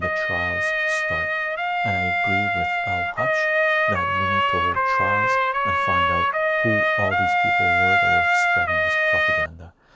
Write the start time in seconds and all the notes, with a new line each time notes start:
0.01 D#5
1.56 F5
3.16 D#5
3.94 C#5
4.75 C5
5.53 C#5
6.32 D#5
7.11 F5
8.67 D#5